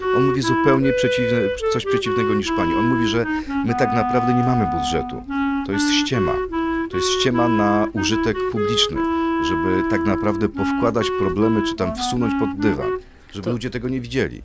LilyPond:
\new Staff \with { instrumentName = "clarinet" } { \time 4/4 \tempo 4 = 148 fis'4 e'4 b'2 | a'8 g'8 fis'4 e'2 | dis'8 cis'8 b2.~ | b4 cis'4 d'4 fis'4 |
e'4 fis'4 e'4. dis'8 | e'8 fis'8 gis'4 e'2~ | e'2 cis'4 fis'4 | e'4 a8 b8 cis'4 d'8 fis'8 | }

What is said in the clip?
On mówi zupełnie przeciwne, coś przeciwnego niż pani. On mówi, że my tak naprawdę nie mamy budżetu. To jest ściema. To jest ściema na użytek publiczny, żeby tak naprawdę powkładać problemy, czy tam wsunąć pod dywan, żeby To- ludzie tego nie widzieli.